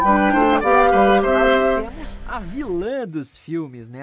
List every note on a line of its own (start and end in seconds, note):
0.00 0.33 G3
0.00 0.32 B4
0.00 0.60 G5
0.07 0.62 D4
0.32 0.62 A3
0.32 0.60 C5
0.60 0.92 B3
0.60 1.82 G4
0.60 0.90 D5
0.60 1.23 F5
0.91 1.23 G3
0.91 1.21 B4
1.21 1.85 C4
1.21 1.81 C5
1.21 1.83 E5